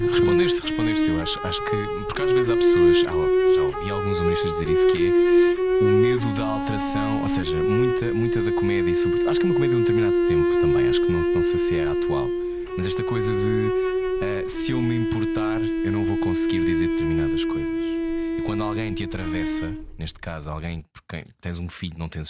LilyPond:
\new Staff \with { instrumentName = "viola" } { \time 4/4 \tempo 4 = 97 f'4 dis'4 gis'4. fis'8 | f'4 fis'4 gis'4. fis'8 | f'4 fis'4 cis'2 | fis'4 f'2.~ |
f'1~ | f'8 fis'2. e'8~ | e'1~ | e'2. dis'4 | }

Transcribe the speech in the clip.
Respondeste, respondeste, eu acho. Acho que. Porque às vezes há pessoas, já ouvi alguns humoristas dizer isso, que é o medo da alteração, ou seja, muita, muita da comédia, e sobretudo. Acho que é uma comédia de um determinado tempo também, acho que não, não sei se é atual, mas esta coisa de ah, se eu me importar, eu não vou conseguir dizer determinadas coisas. E quando alguém te atravessa, neste caso, alguém por quem tens um filho, não tens